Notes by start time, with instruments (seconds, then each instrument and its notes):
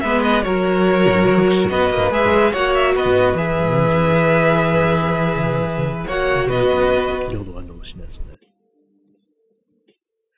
0.00 cello G#3, viola B3, violin B4 E5
0.22 violin D#5
0.42 cello F#3, viola F#4, violin A#4 C#5
1.69 cello B3, violin B4 D#5
1.90 cello A#3
2.11 cello G#3, viola G#4, violin E5
2.52 cello A#3, viola F#4, violin C#5 F#5
2.74 violin E5
2.95 cello B3, violin B4 D#5
3.33 cello E3, viola G#4, violin E5
6.07 cello A#3, viola F#4, violin C#5 F#5
6.48 cello B3, violin B4 D#5